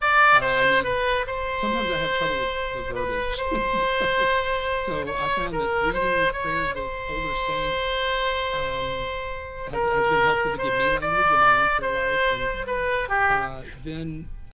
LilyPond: \new Staff \with { instrumentName = "oboe" } { \time 4/4 \tempo 4 = 142 d''4 c''4 b'4 c''4~ | c''2. b'4 | c''1 | cis''4 ais'4 c''4 cis''4 |
c''1~ | c''2. ais'4~ | ais'4 c''4 d''2 | c''2 b'4 g'4 | }